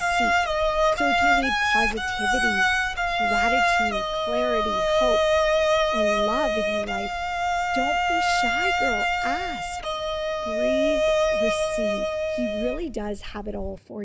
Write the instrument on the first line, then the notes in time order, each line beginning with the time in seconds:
violin
0.00 F5
0.45 D#5
0.97 F5
1.42 G#5
1.97 F#5
2.96 F5
3.91 D#5
6.87 F5
9.83 D#5